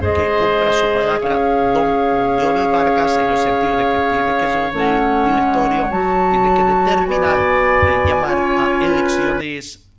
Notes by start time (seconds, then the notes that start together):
0.00 G#3 G#4 C5 D#5
1.20 C#4 C#5 F5
4.73 A3 C#4 F#5
5.29 G#3
5.90 F#3 F#4 A5
7.05 B3 D5 G#5
8.24 C#4 F4 C#5
8.87 B4